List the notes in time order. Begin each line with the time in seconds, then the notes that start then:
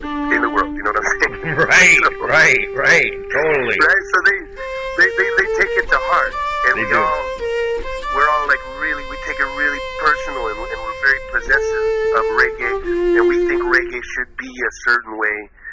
0.02 D4
0.89 G4
4.57 C5
4.99 A#4
5.44 A4
5.65 A#4
5.87 C5
6.32 D5
6.76 C5
7.39 A#4
7.83 C5
8.02 D5
8.48 C5
11.40 A#4
11.51 A4
12.60 G4
12.84 F4